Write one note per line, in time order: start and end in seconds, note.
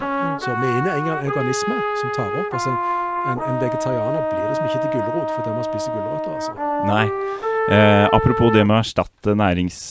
0.00 0.41 C#4
0.41 1.25 F#4
1.27 2.51 G#4
2.51 3.36 F4
3.38 6.55 D#4
6.56 6.97 D4
6.97 7.39 G4
7.42 8.66 A4